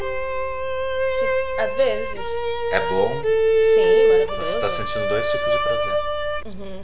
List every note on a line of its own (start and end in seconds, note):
0.00 2.14 C5
2.16 3.23 A#4
3.23 4.28 A4
4.28 6.42 D5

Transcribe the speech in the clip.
Se, às vezes. É bom? Sim, maravilhoso. Você está sentindo dois tipos de prazer. Uhum.